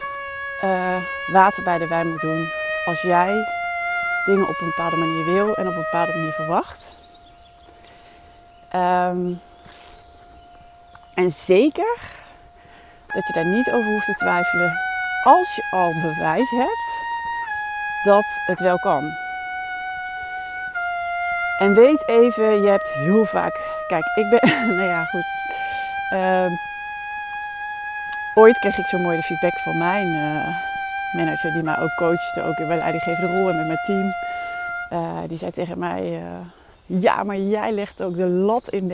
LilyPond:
\new Staff \with { instrumentName = "trumpet" } { \time 4/4 \tempo 4 = 55 cis''2 dis''4 f''4 | cis''4 dis''4 f''2~ | f''1 | gis''4 f''8 fis''8 gis''4 ais''4 |
gis''4 fis''2 f''4 | dis''2 f''4 g''4 | gis''2 g''2~ | g''4 f''2. | }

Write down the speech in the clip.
uh, water bij de wijn moet doen als jij dingen op een bepaalde manier wil en op een bepaalde manier verwacht. Um, en zeker dat je daar niet over hoeft te twijfelen als je al bewijs hebt dat het wel kan. En weet even, je hebt heel vaak. Kijk, ik ben. Nou ja, goed. Uh, ooit kreeg ik zo mooi de feedback van mijn uh, manager, die mij ook coachte, ook in mijn leidinggevende rol en met mijn team. Uh, die zei tegen mij: eh, Ja, maar jij legt ook de lat in de